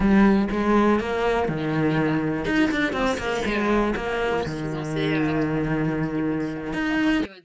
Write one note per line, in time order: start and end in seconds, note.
0.00 0.48 G3
0.51 0.99 G#3
0.99 1.48 A#3
1.48 2.45 D#3
2.45 2.69 D#4
2.71 2.93 D4
2.93 3.17 C4
3.17 3.42 A#3
3.45 3.94 G#3
3.96 4.45 A#3
4.45 6.73 D#3
6.73 7.22 D#4